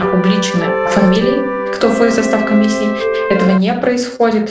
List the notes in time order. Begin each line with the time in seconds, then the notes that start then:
0.00 G3 G4 B4 D5
0.59 A4 C5
0.89 F#3
1.18 G3 G4 B4
1.79 C4 C5 E5
2.98 A3 C5
3.30 F4